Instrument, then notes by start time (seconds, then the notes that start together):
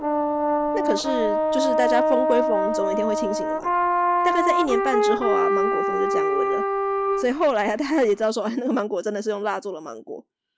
trombone
0.00 D4
1.03 D#4
3.63 F4
4.68 G4
4.91 G#4
5.21 G4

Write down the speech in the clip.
那可是就是大家疯归疯，总有一天会清醒的嘛。大概在一年半之后啊，芒果风就降温了，所以后来啊，大家也知道说，那个芒果真的是用蜡做的芒果。